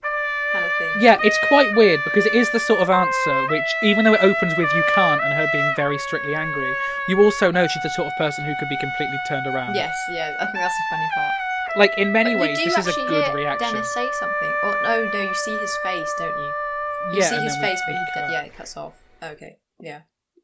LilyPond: \new Staff \with { instrumentName = "trumpet" } { \time 4/4 \tempo 4 = 104 d''2 dis''4 d''4~ | d''4 c''4 e''2 | d''4 e''4 cis''2~ | cis''4 fis''2.~ |
fis''2~ fis''16 a''4 g''8 fis''16~ | fis''16 e''2 d''4.~ d''16~ | d''1~ | d''2 fis''2 | }